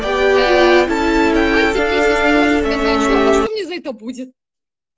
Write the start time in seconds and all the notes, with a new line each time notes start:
0.00 B3 G4 D5 G5
0.46 F4
0.87 C#4 E4 A4 A5
1.35 G5
1.74 D4 F5
2.62 A3 C#4 E5
3.07 G4